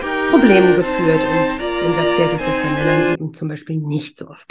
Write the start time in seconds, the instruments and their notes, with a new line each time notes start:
0.00 cello D#4, viola G4, violin A#4 G5
0.40 cello D4, viola F4
0.79 cello C4, viola D#4, violin C5 A5
1.58 cello A#3, viola F4, violin D5 A#5
2.37 cello C4, viola D#4, violin C5 G#5
2.78 cello D4, viola F4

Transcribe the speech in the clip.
Problemen geführt. Und dann sagt sie halt, dass das bei Männern eben zum Beispiel nicht so oft